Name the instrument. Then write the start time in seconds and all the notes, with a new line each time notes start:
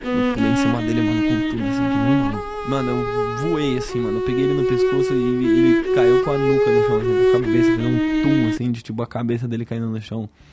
viola
0.04 B3
0.37 C#4
0.77 D#4
1.59 C#4
2.32 G#4
3.89 F#4
5.43 E4
5.84 F#4
6.23 G#4
7.02 F#4
7.45 E4
7.79 D#4